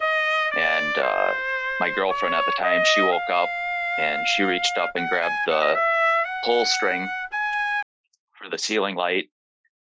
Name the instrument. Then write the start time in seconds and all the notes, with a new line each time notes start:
trumpet
0.00 D#5
0.51 D5
1.02 C5
2.08 C#5
2.63 D#5
3.12 F5
4.95 F#5
5.21 G#5
5.49 F#5
5.61 D#5
5.74 E5
6.25 F#5
7.31 G#5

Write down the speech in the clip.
And uh, my girlfriend at the time, she woke up and she reached up and grabbed the pull string for the ceiling light.